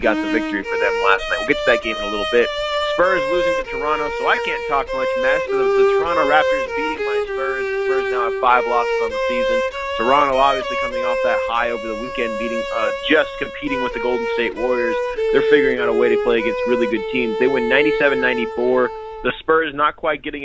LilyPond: \new Staff \with { instrumentName = "violin" } { \time 4/4 \tempo 4 = 99 dis'4 ais'4 dis''8 d''8 dis''4 | d''4 c''4 ais'2 | c''4 g'4 c''4 ais'8 gis'8 | g'2 ais'4 c''4 |
cis''4 dis''8 cis''8 c''4 cis''4~ | cis''2~ cis''8 b'8 ais'4 | b'4 a'4 gis'4 b'4 | a'1 | }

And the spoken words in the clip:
got the victory for them last night. We'll get to that game in a little bit. Spurs losing to Toronto, so I can't talk much mess. The, the Toronto Raptors beating my Spurs. The Spurs now have five losses on the season. Toronto obviously coming off that high over the weekend, beating uh, just competing with the Golden State Warriors. They're figuring out a way to play against really good teams. They win 97-94. The Spurs not quite getting